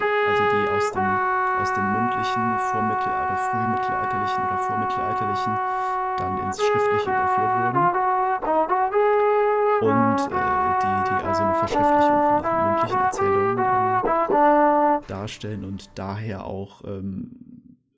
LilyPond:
\new Staff \with { instrumentName = "trombone" } { \time 4/4 \tempo 4 = 128 gis'2 fis'2~ | fis'1~ | fis'1~ | fis'2 gis'4 fis'4~ |
fis'8 f'8 fis'4 dis'8 fis'8 gis'4~ | gis'4 cis'4 fis'2 | e'4 d'4. e'4 fis'8 | g'4 fis'4 e'8 d'4. | }